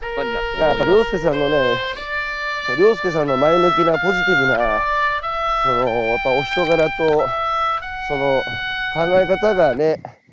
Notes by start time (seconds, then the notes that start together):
0.02 A#4
1.32 C5
1.95 D5
3.26 E5
3.93 F5
4.59 D5
5.22 E5
5.86 G5
7.18 E5
7.81 F#5